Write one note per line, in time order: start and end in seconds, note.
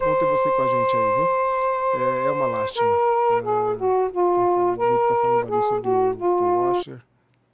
0.00 2.72 C5
2.75 3.42 A#4
3.42 3.76 G#4
3.76 4.10 F#4
4.11 4.76 F4
4.76 5.45 A#4
5.47 5.80 G#4
5.80 6.14 F#4
6.16 6.83 F4